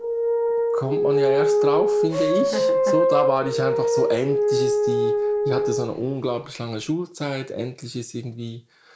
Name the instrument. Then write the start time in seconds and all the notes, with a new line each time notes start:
horn
0.00 A#4
0.85 G#4
2.10 C#5
2.53 C5
3.41 A#4
4.21 G#4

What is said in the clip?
kommt man ja erst drauf, finde ich. So, da war ich einfach so, endlich ist die, ich hatte so eine unglaublich lange Schulzeit, endlich ist irgendwie,